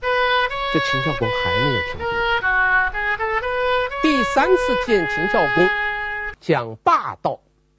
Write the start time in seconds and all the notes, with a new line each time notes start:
0.02 B4
0.49 C#5
1.21 B4
1.99 A#4
2.41 F#4
2.93 G#4
3.18 A4
3.41 B4
3.90 C#5
4.39 B4
4.86 G#4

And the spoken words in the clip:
这秦孝公还没有听进去。第三次见秦孝公，讲霸道，